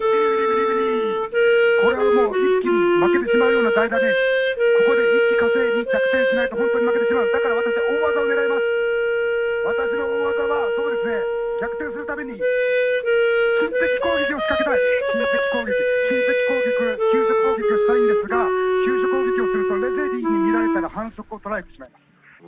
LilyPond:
\new Staff \with { instrumentName = "clarinet" } { \time 4/4 \tempo 4 = 92 a'2 ais'4 gis'8 fis'8 | f'4 ais'4 c''4 ais'4~ | ais'4 c''4 ais'2~ | ais'1~ |
ais'2. b'4 | ais'4 b'8 cis''8 dis''8 b'8 cis''4 | b'2 a'4 gis'4 | fis'2. e'4 | }